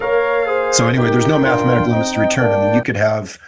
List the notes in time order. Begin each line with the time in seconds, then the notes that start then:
0.00 A#3 A#4 C#5 F5
0.46 G#4 C5
0.94 D#4 G4 A#4 G5
1.43 D4 F4
1.90 C4 D#4 D#5
2.38 A#3 D4 D5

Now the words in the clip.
So anyway, there's no mathematical limits to return. I mean, you could have,